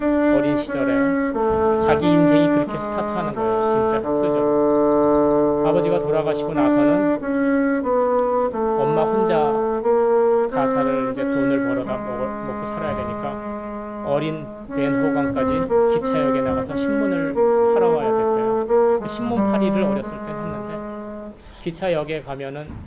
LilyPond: \new Staff \with { instrumentName = "bassoon" } { \time 4/4 \tempo 4 = 90 d'4 cis'4 a4 d'4 | gis4 a4 d2~ | d4.~ d16 d'4 cis'4 b16~ | b8. a2 ais4 c'16~ |
c'8. cis'4 gis2~ gis16~ | gis2 cis'4 c'8 ais8 | c'4 cis'4 ais4 a4 | ais8 gis8 g4 gis2 | }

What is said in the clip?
어린 시절에 자기 인생이 그렇게 스타트하는 거예요. 진짜 흑수저로. 아버지가 돌아가시고 나서는 엄마 혼자 가사를 이제 돈을 벌어다 먹, 먹고 살아야 되니까 어린 벤 호강까지 기차역에 나가서 신문을 팔아 와야 됐대요. 신문 팔이를 어렸을 땐 했는데 기차역에 가면은